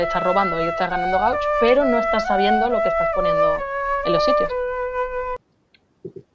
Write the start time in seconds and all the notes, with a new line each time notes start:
0.01 E5
0.88 F#5
1.32 D5
1.80 E5
2.24 F#5
2.69 E5
3.12 D5
3.58 C#5
4.02 D5
4.48 B4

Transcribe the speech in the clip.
estás robando y estás ganando gauch, pero no estás sabiendo lo que estás poniendo en los sitios.